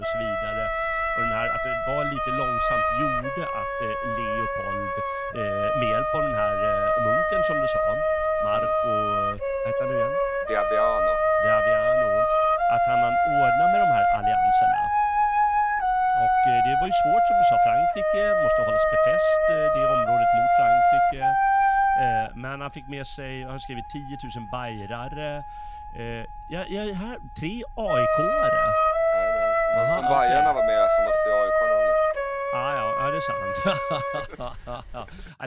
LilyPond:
\new Staff \with { instrumentName = "flute" } { \time 4/4 \tempo 4 = 56 e''2 dis''4 cis''4~ | cis''4 dis''2.~ | dis''8. cis''4 dis''2 f''16~ | f''4~ f''16 fis''8 gis''4 fis''4 f''16~ |
f''8. dis''2 f''4 g''16~ | g''8. gis''2.~ gis''16~ | gis''2 dis''4 e''4 | fis''8 e''8 dis''4 cis''2 | }